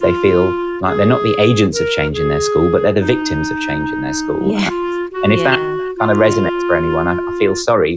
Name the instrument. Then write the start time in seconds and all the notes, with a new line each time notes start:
clarinet
0.00 F4
0.85 G#4
1.71 A#4
2.12 G#4
2.97 D#4
4.66 F4
5.11 F#4
5.95 F4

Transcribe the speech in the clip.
they feel like they're not the agents of change in their school, but they're the victims of change in their school. Yeah. And if Yeah. that kind of resonates for anyone, I, I feel sorry